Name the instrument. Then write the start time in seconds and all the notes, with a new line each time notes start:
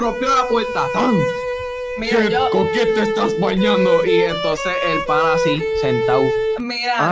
violin
0.00 B4
2.04 A4
3.57 B4
4.05 A4
4.28 D5
4.56 C#5
5.06 B4
5.58 A4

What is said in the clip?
Rompió la puerta. ¡Tan! Mira, ¿Qué- yo. ¿Con quién te estás bañando? Y entonces el pan así, sentado. Mira.